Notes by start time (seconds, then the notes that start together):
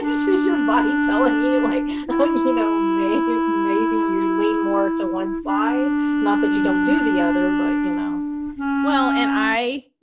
0.00 D4
2.06 E4
5.43 D4
8.56 C#4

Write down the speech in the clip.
is your body telling you like, you know, maybe maybe you lean more to one side? Not that you mm-hmm. don't do the other, but you know. Well, and I